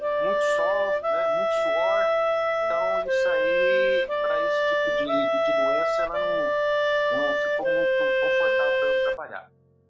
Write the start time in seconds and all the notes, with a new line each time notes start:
0.00 D5
1.02 E5
3.05 C5
4.07 D5
5.06 E5
6.12 D5
7.62 C5